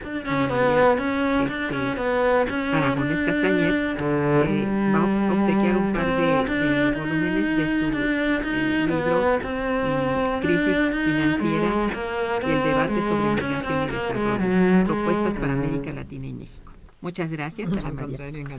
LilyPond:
\new Staff \with { instrumentName = "cello" } { \time 4/4 \tempo 4 = 121 d'8 cis'8 b4 cis'4 d'8 cis'8 | b4 cis'4 d'2 | d4 g2. | c'4 d'4 dis'2 |
d'4 dis'4 b4 c'4~ | c'4 d'4 dis'4 gis4 | ais4 c'4 gis4 cis'8 c'8 | ais8 gis8 fis4 gis4 cis4 | }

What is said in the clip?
Ana María este Aragones Castañer eh, va a obsequiar un par de, volúmenes de su eh, libro mm, Crisis Financiera y el debate sobre migración y desarrollo, propuestas para América Latina y México. Muchas gracias, Ana María.